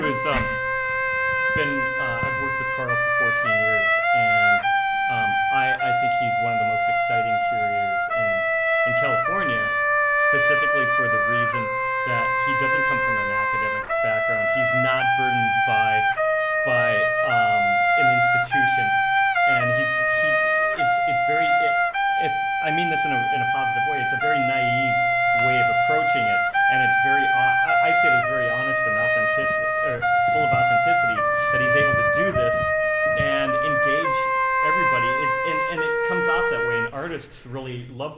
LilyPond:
\new Staff \with { instrumentName = "trumpet" } { \time 4/4 \tempo 4 = 52 c''2~ c''8 d''8 e''8 f''8 | g''4 f''2 e''4 | d''2 c''2 | e''4 g''4 dis''4 f''4 |
g''8. f''16 dis''4 f''4 g''4~ | g''4 f''2 g''4 | f''8 dis''4. f''4 d''4 | dis''4 d''8 c''4. ais'4 | }